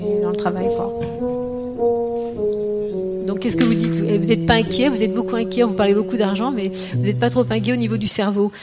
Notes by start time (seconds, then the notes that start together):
0.00 G#3
0.60 A#3
1.18 B3
1.77 A#3
2.35 G#3
2.91 F#3
3.49 E3
4.66 F#3
6.92 B2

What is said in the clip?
dans le travail, quoi. Donc, qu'est-ce que vous dites Vous? N'êtes pas inquiet, vous êtes beaucoup inquiet, vous parlez beaucoup d'argent, mais vous n'êtes pas trop inquiet au niveau du cerveau.